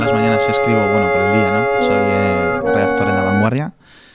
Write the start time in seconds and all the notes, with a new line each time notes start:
0.00 C#4 G#4 C#5 F5
1.78 B3
2.61 A#3 C#4 F#5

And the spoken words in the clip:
las mañanas escribo, bueno, por el día, ¿no? Soy eh, redactor en La Vanguardia